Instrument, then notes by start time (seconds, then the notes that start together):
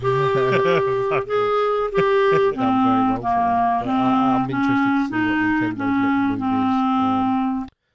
clarinet
0.01 G4
1.26 G#4
1.92 G4
2.54 C4
3.21 A#3
3.84 C4
4.49 C#4
5.09 D#4
5.76 C#4
6.37 C4